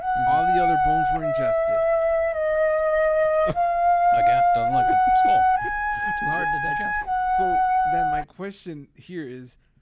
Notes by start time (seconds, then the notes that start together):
0.00 F#5
1.20 E5
2.33 D#5
3.53 F5
4.69 F#5
5.57 G#5
7.04 F#5